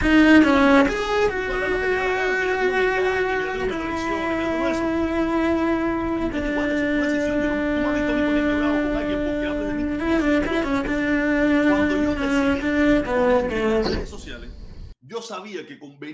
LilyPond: \new Staff \with { instrumentName = "cello" } { \time 4/4 \tempo 4 = 138 dis'4 cis'4 gis'4 fis'4~ | fis'1~ | fis'8 e'2.~ e'8~ | e'2~ e'8 d'4.~ |
d'1~ | d'2. e'8 d'8 | e'8 cis'8 d'2. | cis'4 d'4 b4 a4 | }